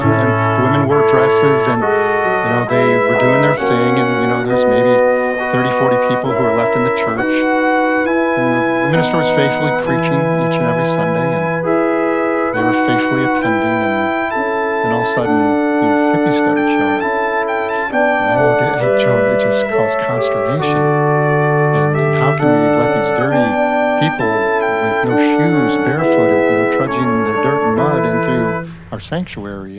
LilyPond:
<<
  \new Staff \with { instrumentName = "trumpet" } { \time 4/4 \tempo 4 = 67 a'4 cis''4 dis''4 e''4 | fis''4 dis''2 e''4 | fis''4 gis''4 fis''4 gis''4~ | gis''4 e''4 fis''4 g''4 |
a''4 fis''4. g''8 a''8 g''16 a''16 | g''8 fis''8 e''2 d''4~ | d''8 e''8 fis''4 g''4 a''8 g''8 | fis''4 e''4 cis''4 b'4 | }
  \new Staff \with { instrumentName = "horn" } { \time 4/4 e'4 a'2 b'4 | fis'2 b'4 ais'4 | b'1~ | b'1 |
a'1 | d''2 cis''4 a'4~ | a'4 d''2 a'4~ | a'4 gis'4 a'2 | }
  \new Staff \with { instrumentName = "trombone" } { \time 4/4 cis'4 e'4 fis'4 e'8 dis'8 | cis'4 b4 fis'4 e'4 | fis'4 e'4 dis'4 e'4~ | e'4 gis'4 fis'4 e'4~ |
e'4 d'2 e'4 | d'4 b'4 a'8 g'8 fis'4~ | fis'8 g'8 a'4 d'4 e'4 | d'8 cis'8 b4 cis'8 d'8 e'4 | }
  \new Staff \with { instrumentName = "tuba" } { \time 4/4 a,4 a4 gis8 fis8 gis4 | ais4 b2 cis'4 | dis'4 e'4 b4 e4~ | e4 e'4 dis'4 e'4 |
cis'4 d'2 cis'4 | b8 a8 g4 a4 d4~ | d4 d'8 cis'8 b4 cis'4 | d'4 e'4 a4 e4 | }
>>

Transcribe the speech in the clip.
and, and the women wore dresses and you know they were doing their thing and you know there's maybe 30 40 people who are left in the church. And the, the minister was faithfully preaching each and every sunday and they were faithfully attending and then all of a sudden these hippies started showing up and oh, it, just caused consternation. And, and how can we let these dirty people with no shoes, barefooted, you know, trudging their dirt and mud into our sanctuary?